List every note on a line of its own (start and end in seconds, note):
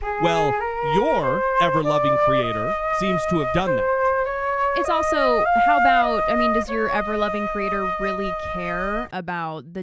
0.02 0.60 G#4
0.60 1.20 A#4
1.21 1.82 C5
1.83 2.41 D5
2.41 3.63 D#5
3.65 4.25 C5
4.25 4.84 C#5
4.84 5.45 D#5
5.45 6.03 F5
6.03 6.63 D#5
6.67 6.96 C#5
6.96 9.08 D#5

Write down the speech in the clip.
well, your ever loving creator seems to have done that. It's also how about I mean, does your ever loving creator really care about the